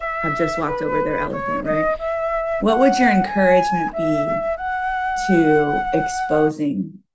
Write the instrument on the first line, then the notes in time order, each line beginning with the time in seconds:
flute
0.00 E5
0.65 B4
1.31 C#5
1.64 D#5
1.98 E5
2.66 F#5
3.25 G#5
3.92 E5
4.57 F#5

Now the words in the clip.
have just walked over their elephant, right? What would your encouragement be to exposing